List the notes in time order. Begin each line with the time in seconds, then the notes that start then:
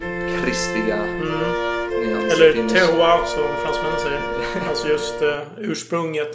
0.00 F3 F4 A4 C5
1.24 A#3 A#4 D5
1.87 A3 C5
2.52 A#3 A#4 D5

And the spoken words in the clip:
krispiga nyans. Mm. Eller finish. terroir som fransmännen säger. Alltså just eh, ursprunget.